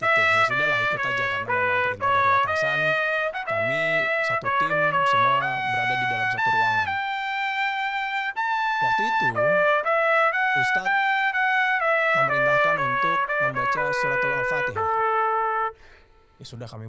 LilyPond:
\new Staff \with { instrumentName = "trumpet" } { \time 4/4 \tempo 4 = 122 e''4 d''4 cis''4 b'4 | cis''4 dis''4.~ dis''16 fis''16 e''4~ | e''4 cis''8 d''8 cis''4 fis''4~ | fis''4 a''4 g''2~ |
g''4 a''2 d''4 | e''4 fis''4 g''4 fis''4 | e''4 d''4 cis''4 d''8 cis''8 | b'2 a'2 | }